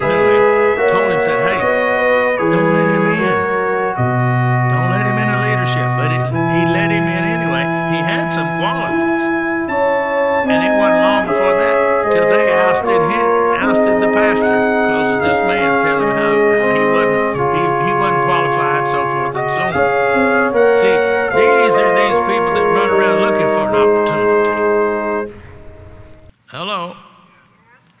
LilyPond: <<
  \new Staff \with { instrumentName = "trumpet" } { \time 4/4 \tempo 4 = 76 e''2 dis''4 cis''4~ | cis''4 dis''2. | gis''1~ | gis''16 a''4 gis''4 e''4 dis''8.~ |
dis''16 cis''4 dis''4 fis''4 f''8.~ | f''16 dis''4.~ dis''16 cis''2~ | cis''8 dis''8 f''4 fis''4 f''8 dis''8 | cis''2 c''2 | }
  \new Staff \with { instrumentName = "horn" } { \time 4/4 b'4 cis''4. b'4. | ais'4 b'2.~ | b'1~ | b'16 cis''4 dis''4 cis''4 c''8.~ |
c''16 ais'4 gis'2~ gis'8.~ | gis'1~ | gis'4 cis''2 c''4 | ais'2 gis'2 | }
  \new Staff \with { instrumentName = "trombone" } { \time 4/4 gis'4 fis'2 gis'4 | fis'1 | e'1~ | e'4~ e'16 dis'4 gis'4. fis'16~ |
fis'16 f'4 dis'2~ dis'8 cis'16~ | cis'4 c'4 f'2~ | f'8 fis'8 gis'4 ais'4 f'4~ | f'4 dis'2. | }
  \new Staff \with { instrumentName = "tuba" } { \time 4/4 gis4 ais4 b4 e4 | fis4 b,2. | e2.~ e16 e'8.~ | e'16 cis'4 c'4 cis'4 gis8.~ |
gis16 ais4 c'2 cis'8.~ | cis'16 gis4.~ gis16 cis2~ | cis4 cis'8 c'8 ais4 a4 | ais8 gis8 g4 gis2 | }
>>